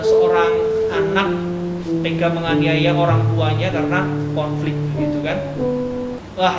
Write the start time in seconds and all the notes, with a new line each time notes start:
0.01 A3
0.93 G3
1.23 F3
1.84 E3
2.47 D3
3.08 A2
3.69 D3
4.96 D4
5.25 C#4
5.58 B3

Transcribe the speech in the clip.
seorang anak tega menganiaya orang tuanya karena konflik begitu kan? Wah